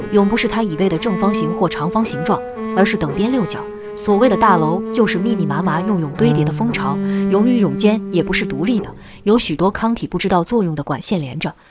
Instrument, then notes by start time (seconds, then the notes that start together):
double bass
0.00 G#3
0.98 A3
2.09 B3
2.56 A3
3.11 G#3
4.13 A3
5.16 G3
5.65 F#3
6.17 D3
6.71 G3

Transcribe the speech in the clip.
蛹不是他以为的正方形或长方形状，而是等边六角。所谓的大楼就是密密麻麻用蛹堆叠的蜂巢，蛹与蛹间也不是独立的，有许多康体不知道作用的管线连着。